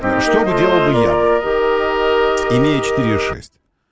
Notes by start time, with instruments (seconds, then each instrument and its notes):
0.00 bassoon C4, clarinet D#4, oboe G4, flute D#5
0.25 bassoon A#3
0.45 bassoon A3, clarinet F4, oboe C5
0.92 bassoon A#3, oboe A#4, flute D5
1.39 bassoon D#3, clarinet G4, flute D#5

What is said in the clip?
что бы делал бы я бы, имея 4.6?